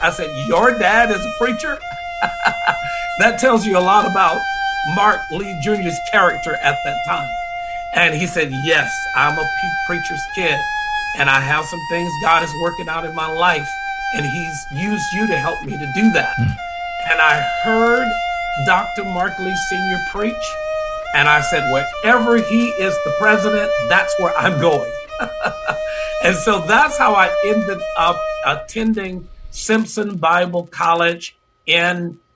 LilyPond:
\new Staff \with { instrumentName = "violin" } { \time 4/4 \tempo 4 = 67 dis''2 f''2 | g''2 f''2~ | f''4. g''2 gis''8~ | gis''8 ais''2 g''4.~ |
g''8 gis''4 g''4 f''4.~ | f''4. g''4 dis''4 f''8~ | f''8 d''2.~ d''8 | dis''2 d''4 dis''4 | }